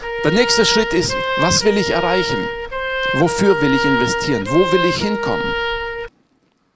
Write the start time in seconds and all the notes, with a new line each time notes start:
0.02 A#4
1.08 C5
1.60 A#4
2.71 C5
3.25 A#4
4.45 C5
4.99 A#4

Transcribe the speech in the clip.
der nächste Schritt ist, was will ich erreichen? Wofür will ich investieren? Wo will ich hinkommen?